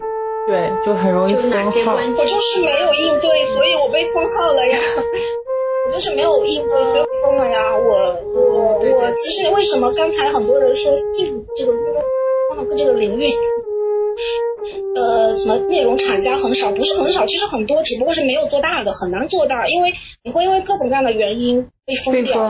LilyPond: \new Staff \with { instrumentName = "horn" } { \time 4/4 \tempo 4 = 110 a'2. ais'4~ | ais'4 d''4 c''4 ais'4~ | ais'2 c''4 gis'4 | ais'4 c''2 gis'4 |
ais'4 gis'2.~ | gis'4 ais'4 c''4 gis'4 | ais'4 gis'4 ais'8. gis'16 g'4~ | g'1 | }